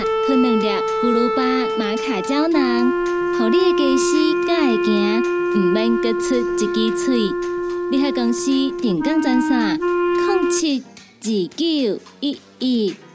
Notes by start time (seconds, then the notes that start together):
0.00 A4
2.50 F4
8.97 D#4
9.78 F4